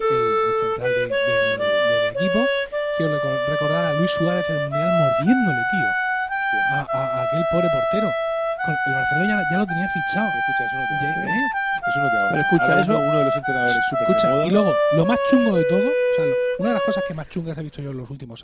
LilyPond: \new Staff \with { instrumentName = "clarinet" } { \time 4/4 \tempo 4 = 112 a'4. b'8 cis''4 d''4 | cis''4 d''2.~ | d''8. e''4 fis''2 g''16~ | g''8. e''2.~ e''16 |
fis''2 g''2~ | g''4 a''8 g''8 f''4 g''8 f''8 | e''4 fis''4 e''4 d''4 | cis''4 b'2 cis''4 | }